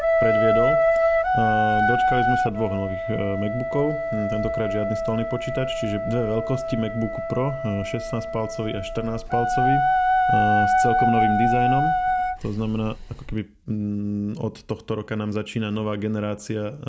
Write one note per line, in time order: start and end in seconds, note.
0.00 1.23 E5
1.23 2.47 F#5
2.47 9.27 E5
9.29 12.38 F#5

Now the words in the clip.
predviedol. E, dočkali sme sa dvoch nových e, MacBookov, tentokrát žiadny stolný počítač, čiže dve veľkosti MacBooku Pro, 16 palcový a 14 palcový s celkom novým dizajnom. To znamená, ako keby mm, od tohto roka nám začína nová generácia